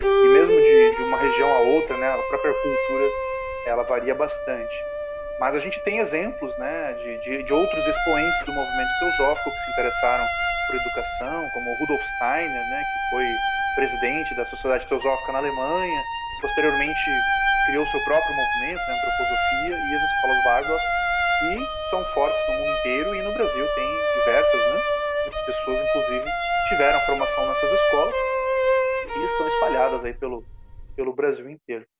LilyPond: \new Staff \with { instrumentName = "violin" } { \time 4/4 \tempo 4 = 64 g'8 a'8 ais'4 c''2 | d''1 | dis''8 f''8 fis''4 f''2 | g''1 |
ais''4. gis''8 g''4 gis''4 | f''4 g''4 f''4 dis''4~ | dis''4 d''2 dis''4 | f''4 d''4 c''4 ais'4 | }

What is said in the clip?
e mesmo de, de uma região a outra, né? A própria cultura ela varia bastante. Mas a gente tem exemplos né, de, de, de, outros expoentes do movimento teosófico que se interessaram por educação, como Rudolf Steiner, né, que foi presidente da Sociedade Teosófica na Alemanha, posteriormente criou seu próprio movimento, né, antroposofia, e as escolas Waldorf, e são fortes no mundo inteiro, e no Brasil tem diversas, né, muitas pessoas, inclusive, tiveram formação nessas escolas, e estão espalhadas aí pelo, pelo Brasil inteiro.